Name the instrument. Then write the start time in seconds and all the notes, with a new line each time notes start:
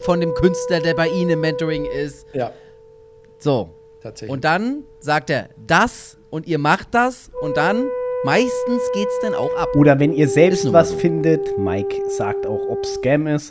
horn
0.00 B4
2.10 A4
7.33 B4
9.99 G4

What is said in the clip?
von dem Künstler, der bei Ihnen im Mentoring ist. Ja, So. tatsächlich. Und dann sagt er das und ihr macht das und dann meistens geht's dann auch ab. Oder wenn ihr selbst was so. findet, Mike sagt auch, ob Scam ist.